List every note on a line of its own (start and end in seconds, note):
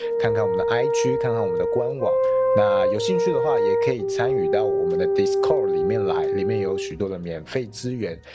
0.00 1.98 A#4
1.98 2.95 C5
2.95 3.95 A#4
3.98 6.98 G4